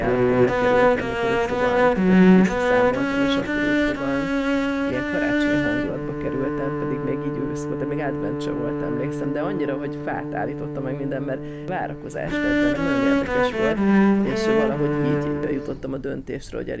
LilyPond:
\new Staff \with { instrumentName = "cello" } { \time 4/4 \tempo 4 = 122 b,4 b4 ais4 b4 | fis4 b4 cis'4 d'4 | cis'2 d'2 | d1~ |
d1~ | d1~ | d4 d'4 cis'4 b8 a8 | g4 a4 d2 | }